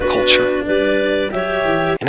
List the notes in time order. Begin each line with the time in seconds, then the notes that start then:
0.00 B3 D4 F#4 B4
0.65 G3 B4 D5
1.31 F#3 G4 C#5 E5
1.64 E3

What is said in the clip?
culture. And